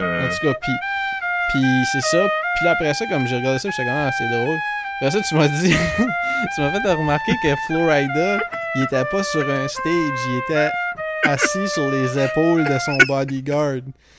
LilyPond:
\new Staff \with { instrumentName = "trumpet" } { \time 4/4 \tempo 4 = 148 dis''4. f''8 g''4 f''4 | g''4 dis''4 f''4 g''4~ | g''4 gis''4 g''4 gis''4 | g''2 dis''4 f''4 |
g''4 a''2 g''4 | f''4 e''4 d''2 | c''2 f''4 dis''4 | d''2 dis''4 f''4 | }